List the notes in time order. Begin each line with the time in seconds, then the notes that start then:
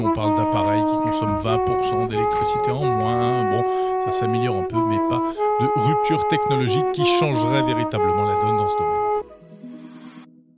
0.00 E4
0.18 D#4
1.44 F#4
2.11 G#4
2.76 F#4
4.69 E4
5.34 G#4
6.63 F#4
6.94 F4
7.28 D#4
7.93 G#4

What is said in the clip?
On parle d'appareils qui consomment 20% d'électricité en moins. Bon, ça s'améliore un peu, mais pas de rupture technologique qui changerait véritablement la donne dans ce domaine.